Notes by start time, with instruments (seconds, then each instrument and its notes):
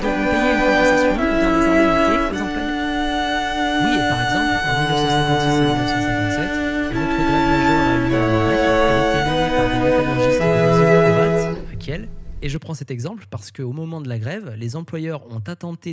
0.00 cello B3, viola D4, violin B4 G5
1.15 cello C#4, viola E4, violin A4 E5
2.32 viola D4, cello D4, violin F#5
4.64 cello D3
5.76 cello D4
6.91 cello C#4, viola E4, violin A5
8.09 cello A3, violin C#5 F#5
9.25 cello B3, viola D#4, violin B4
10.38 cello E3, viola G#4, violin E5